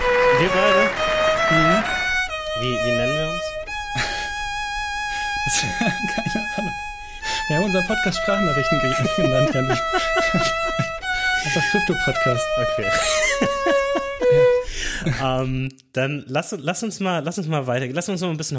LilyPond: \new Staff \with { instrumentName = "violin" } { \time 4/4 \tempo 4 = 131 b'4 cis''4 dis''4 e''4 | fis''4 dis''2. | gis''1~ | gis''2.~ gis''8. a''16~ |
a''8. gis''8 fis''8 e''2 dis''16~ | dis''8. e''2.~ e''16 | fis''4 gis''4 fis''8 e''8 dis''4 | e''8 dis''8 cis''2 b'4 | }